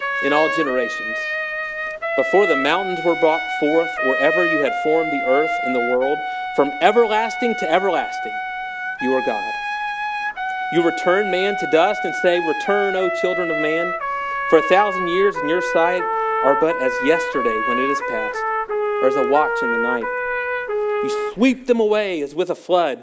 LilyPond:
\new Staff \with { instrumentName = "trumpet" } { \time 4/4 \tempo 4 = 90 cis''4 dis''2 e''4 | fis''2 dis''4 f''4~ | f''4 fis''2.~ | fis''4. gis''2 fis''8~ |
fis''2~ fis''8 gis''8 fis''8 e''8~ | e''4 cis''2 b'4 | a'4 b'4 cis''4 b'8 a'8 | gis'4 ais'4 b'4 gis'4 | }